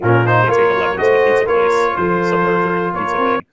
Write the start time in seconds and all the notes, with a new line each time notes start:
0.00 A#2 C#4 F4 A#4
0.26 D#4 C5
0.47 A#3 F4 A#4 C#5
0.96 A3 F#4 C5 D#5
1.45 A#3 F4 A#4 C#5
1.96 F3 A4 C5
2.93 A#3 A#4 C#5
3.17 C4